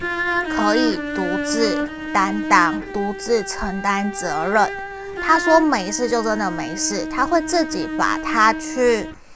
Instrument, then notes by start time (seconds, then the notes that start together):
cello
0.00 F4
0.44 D#4
0.95 D4
1.87 D#4
2.82 G4
5.16 F4
5.62 D#4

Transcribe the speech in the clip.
可以独自担当、独自承担责任。他说没事就真的没事，他会自己把它去